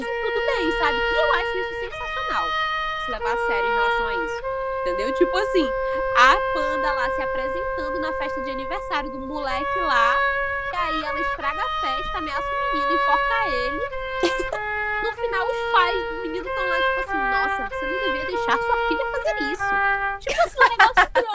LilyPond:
\new Staff \with { instrumentName = "oboe" } { \time 4/4 \tempo 4 = 95 ais'2. dis''4~ | dis''4 ais'2 c''4~ | c''1~ | c''2. cis''4~ |
cis''4 dis''8 cis''8 dis''4. cis''8~ | cis''2 c''4 gis'4 | ais'2 c''4 g'4 | c''4 ais'4. gis'8 g'4 | }